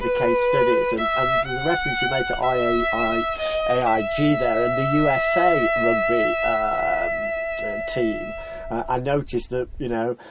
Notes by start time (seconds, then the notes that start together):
0.00 B4
0.97 E5
1.45 F#5
2.43 E5
3.38 D#5
3.85 E5